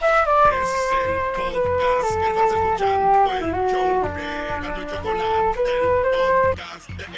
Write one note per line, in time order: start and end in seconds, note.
0.01 0.25 E5
0.25 0.51 D5
0.51 1.52 C5
1.53 2.02 B4
2.02 2.78 A4
2.78 3.27 G4
3.27 3.39 F#4
3.40 3.52 E4
3.52 4.02 F#4
4.02 5.03 D4
5.04 5.54 A4
5.55 6.03 B4
6.03 6.53 C5